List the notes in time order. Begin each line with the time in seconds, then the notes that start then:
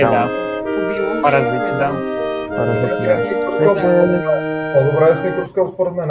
0.00 C4 D#4 G#4 C5
0.31 C#4
0.63 D#4 G4 A#4
0.95 A4
1.24 A#3 D4 A#4 F5
1.57 G#4
1.85 C4 D#4 G4 D#5
2.16 A#3
2.49 G#3 C5 F5
3.13 A#3 D4 A#4
3.75 D#3 D#4 G5
4.99 C#4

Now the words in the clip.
там. да. по, по биология Паразити, имахме, да. Паразити, да. Микроскоп, Да. Е, По-добре е с микроскоп, според мен.